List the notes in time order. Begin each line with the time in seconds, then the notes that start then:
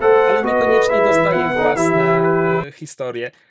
0.00 A3 A4 C5 F#5
0.42 B3 F#4 B4 D#5
0.67 A3
0.88 G#3 E4 E5
1.11 E3
1.31 B3 F#5
1.54 D#4 A4
1.75 E3 E4 G4 E5
2.23 B4